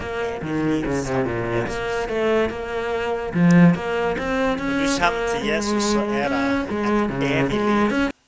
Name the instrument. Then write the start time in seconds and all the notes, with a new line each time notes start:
cello
0.00 A#3
0.41 D#3
0.85 C#3
1.05 C3
1.24 A#2
1.66 A#3
2.08 A3
2.49 A#3
3.33 F3
3.74 A#3
4.18 C4
4.58 C#4
5.01 A#3
5.41 G#3
6.23 C#4
6.70 G#3
7.09 C#3
7.50 G#3
7.90 C#4